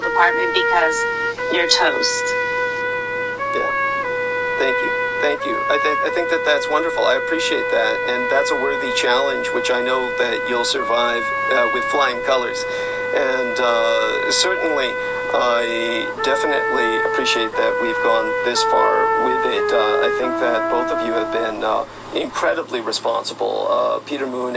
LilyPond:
\new Staff \with { instrumentName = "trumpet" } { \time 4/4 \tempo 4 = 89 ais'2 b'2~ | b'4 cis''4 b'2 | cis''4 b'2.~ | b'1 |
cis''2 b'2~ | b'1 | a'2 b'4. a'8~ | a'4 gis'4 e'2 | }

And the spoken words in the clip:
department because you're toast. Yeah. Thank you. Thank you. I, th- I think that that's wonderful. I appreciate that. And that's a worthy challenge, which I know that you'll survive uh, with flying colors. And uh, certainly, I definitely appreciate that we've gone this far with it. Uh, I think that both of you have been uh, incredibly responsible, uh, Peter Moon